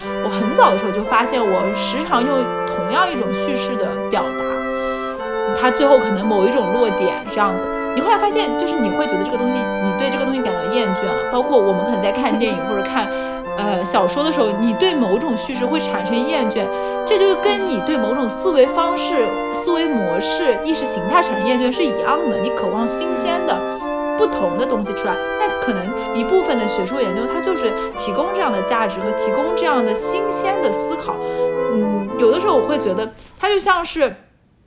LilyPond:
<<
  \new Staff \with { instrumentName = "violin" } { \time 4/4 \tempo 4 = 58 d''4 c''4 d''2 | e''4 fis''4 g''4 e''4 | fis''4 g''4 fis''4 g''4~ | g''4 a''2 g''4~ |
g''2 f''4 g''4 | a''4 ais''4 a''2 | g''4 f''4 e''4 d''4 | c''8 b'8 c''4 b'4 a'4 | }
  \new Staff \with { instrumentName = "horn" } { \time 4/4 b'4 c''2 b'4 | c''2 b'4 a'4~ | a'4 b'4 c''4 d''4 | c''2. b'8 c''8 |
d''4 c''4. ais'4. | c''4 d''4 dis''4 d''8 c''8 | b'4 a'4 g'8 a'8 b'4 | a'2 gis'4 e'4 | }
  \new Staff \with { instrumentName = "trombone" } { \time 4/4 g'4 e'4 a'4 g'4~ | g'4 a'4 d'4 e'4 | d'2 a'4 d'4 | e'4 f'4 e'4 d'4 |
g'8 f'8 dis'4 f'4 dis'4~ | dis'8 c'8 g'2 f'4 | g'4 c'8 d'8 e'4 f'8 e'8~ | e'4 f'8 d'8 b8 c'16 d'16 c'4 | }
  \new Staff \with { instrumentName = "bassoon" } { \time 4/4 g4 a8 g8 f4 g4 | c'4 a4 b4 cis'4 | d'4 g4 a4 b4 | c'4 f2 g8 a8 |
b4 c'4 d'4 dis'4 | a4 ais4 c'4 d'4 | e'4 a8 b8 c'4 gis4 | a4 d4 e4 a,4 | }
>>